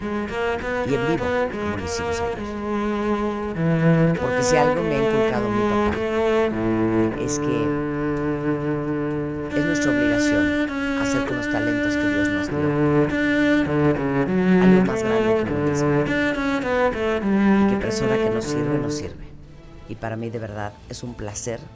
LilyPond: \new Staff \with { instrumentName = "cello" } { \time 4/4 \tempo 4 = 101 gis8 ais8 b8 ais8 b8 gis8 ais4 | gis2 e4 b4 | a4 gis4 a4 a,4 | d1 |
d'2 cis'4 d'4~ | d'4 d4 d'4 d8 cis8 | fis4 a4 d4 d'8 cis'8 | b8 a8 g4 a4 d4 | }